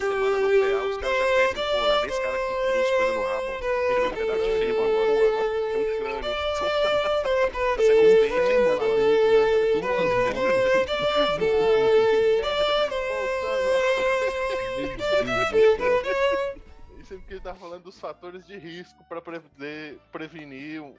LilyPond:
\new Staff \with { instrumentName = "violin" } { \time 4/4 \tempo 4 = 116 g'2 c''4 d''4 | c''2. b'4 | a'1 | d''2 c''8 b'8 a'4 |
b'4 a'2 b'4 | c''4 d''4 a'2 | d''4 c''2.~ | c''4 d''8 e''8 a'8 b'8 cis''4 | }